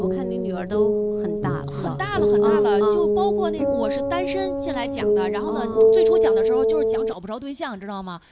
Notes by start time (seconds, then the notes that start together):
0.00 F#3
0.71 G#3
1.42 C#3
2.15 G#3
3.58 C#4
4.99 G#3
5.73 A3